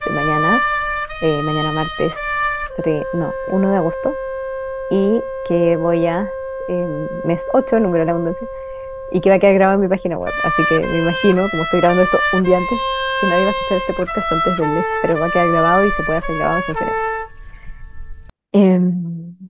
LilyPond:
\new Staff \with { instrumentName = "oboe" } { \time 4/4 \tempo 4 = 111 d''2 dis''2 | d''4 c''2.~ | c''1~ | c''1~ |
c''2. d''4 | c''4 e''4 d''4 c''4~ | c''2 e''4 a'4 | d''2 cis''4 a'4 | }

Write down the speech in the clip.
de mañana, eh, mañana martes, no, uno de agosto, y que voy a, eh, mes 8 número de la abundancia, y que va a quedar grabado en mi página web. Así que me imagino, como estoy grabando esto un día antes, que nadie va a escuchar este podcast antes del este, pero va a quedar grabado y se puede hacer grabado y funciona igual. Em,